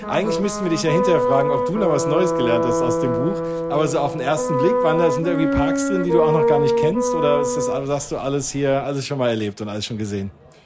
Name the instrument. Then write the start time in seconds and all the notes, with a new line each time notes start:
bassoon
0.00 G#3
0.22 E3
0.41 G#3
0.84 B3
1.72 E3
4.34 B3
5.20 C#4
6.08 A#3
6.92 B3